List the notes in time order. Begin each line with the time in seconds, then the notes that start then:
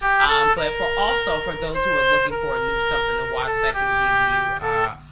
0.01 G4
0.28 A4
0.56 A#4
1.74 C5
2.30 A#4
3.45 A4
3.73 G4
4.62 A4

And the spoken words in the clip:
Um, but for also for those who are looking for a new something to watch that can give you uh,